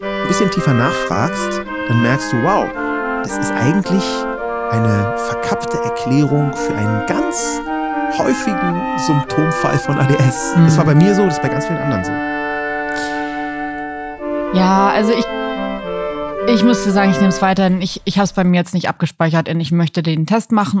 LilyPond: <<
  \new Staff \with { instrumentName = "flute" } { \time 4/4 \tempo 4 = 110 d''4 dis''4 d''4 c''4~ | c''2 ais'4 c''4 | d''2 ais'4 f''4~ | f''2 g''4 gis''8 g''8 |
a''4 g''2. | fis''4 e''4 fis''2~ | fis''2 d''4 e''4~ | e''4 d''2 e''4 | }
  \new Staff \with { instrumentName = "oboe" } { \time 4/4 b'4 c''4 b'4 c''4 | gis'8. g'16 f'4 g'4 f'4~ | f'1 | ais'2. c''8 d''8 |
dis''4 d''4 c''4 ais'8 a'8~ | a'1~ | a'2~ a'8 b'8 c''4~ | c''2 b'4 c''4 | }
  \new Staff \with { instrumentName = "clarinet" } { \time 4/4 g'2~ g'8 f'8 dis'4~ | dis'4 d'8 c'8 d'4 c'4 | ais2.~ ais8 c'8 | d'8 dis'8 f'8 d'8 dis'4. d'8 |
c'4 g'8 f'8 dis'4 e'4 | d'4. cis'8 d'2~ | d'2 f'4 g'4 | c'4 a'4 g'2 | }
  \new Staff \with { instrumentName = "bassoon" } { \time 4/4 g4 c'4 g4 gis4~ | gis4 a4 g4 a4 | ais2.~ ais8 a8 | ais8 c'8 d'8 ais8 dis'8 d'8 c'4~ |
c'4 b4 c'4 cis'4 | d'4 a4 d2~ | d2 d'4 c'8 ais8 | a8 g8 f8 d8 g4 c4 | }
>>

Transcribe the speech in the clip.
ein bisschen tiefer nachfragst, dann merkst du, wow, das ist eigentlich eine verkappte Erklärung für einen ganz häufigen Symptomfall von ADS. Mhm. Das war bei mhm. mir so, das ist bei ganz vielen anderen so. Ja, also ich, ich musste sagen, ich nehme es weiterhin. Ich, ich habe es bei mir jetzt nicht abgespeichert und ich möchte den Test machen